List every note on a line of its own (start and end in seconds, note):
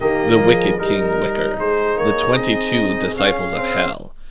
0.00 0.37 D#3
0.00 0.78 A#3
0.00 0.36 G4
0.00 0.78 D#5
0.39 0.79 F3
0.39 0.79 G#4
0.78 1.59 G3
0.78 3.15 D#4
0.78 1.57 A#4
1.57 1.96 G#3
1.57 3.94 G#4
1.57 1.98 C5
1.96 2.36 A#3
1.96 2.35 C#5
2.35 3.16 C4
2.35 3.14 D#5
3.16 3.55 C#4
3.16 3.94 C#4
3.16 3.94 F5
3.55 3.94 C4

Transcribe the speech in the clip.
the Wicked King Wicker, the 22 Disciples of Hell,